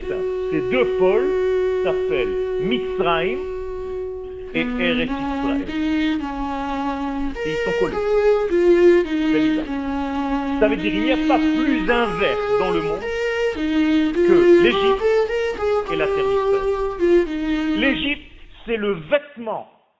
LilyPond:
\new Staff \with { instrumentName = "viola" } { \time 4/4 \tempo 4 = 106 fis'1~ | fis'1 | b4 cis'4 dis'4 cis'4~ | cis'4 ais'4 gis'4 f'4 |
dis'4 cis'2 dis'4~ | dis'4 gis'2 ais'4 | dis'4 f'4 g'8 a'8 ais'8 gis'8 | g'2 f'8 dis'4. | }